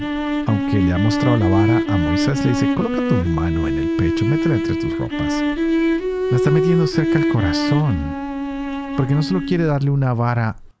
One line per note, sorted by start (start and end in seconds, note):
0.00 0.46 D4
0.47 0.94 C#4
0.94 1.40 D4
1.40 1.85 E4
1.85 2.32 D4
2.32 2.77 C#4
2.77 3.23 B3
3.24 5.09 E4
5.10 5.56 D4
5.56 5.99 E4
5.99 6.91 F#4
6.92 7.37 E4
7.37 7.83 D4
7.83 9.68 C#4